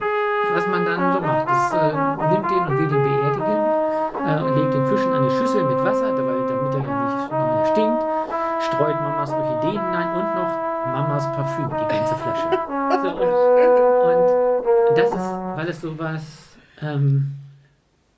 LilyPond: \new Staff \with { instrumentName = "trombone" } { \time 4/4 \tempo 4 = 123 gis'2 cis'8 dis'8 f'8 dis'8 | cis'8 dis'8 f'8 g'8 gis'4 dis'4~ | dis'8 cis'8 c'2.~ | c'2 cis'4 dis'4~ |
dis'4 e'2 dis'4 | e'1 | dis'4 e'4 cis'4 b4~ | b2 ais4 fis4 | }